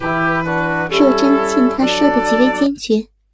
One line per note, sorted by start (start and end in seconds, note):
0.00 0.89 E3
0.00 0.45 E4
0.00 0.43 G4
0.00 0.89 B4
0.45 0.89 D4
0.45 0.89 F#4
0.89 1.78 G3
0.89 1.78 C#4
0.89 1.80 E4
0.89 1.78 A4
1.78 2.66 F#3
1.78 2.66 D4
1.78 2.66 A4
1.78 2.66 D5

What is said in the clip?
若真见他说的极为坚决，